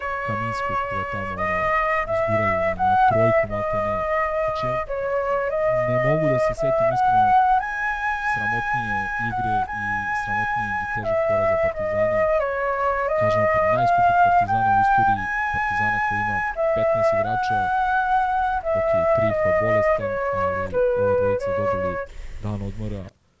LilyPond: \new Staff \with { instrumentName = "flute" } { \time 4/4 \tempo 4 = 87 cis''2 dis''4 e''4 | fis''8 e''8 dis''2 cis''4 | dis''4. e''8 fis''4 gis''4~ | gis''4. fis''8 gis''2 |
e''4 dis''4 cis''4 dis''4 | f''4 g''4 gis''2 | e''4 fis''2 e''4 | dis''4 cis''4 b'4 cis''4 | }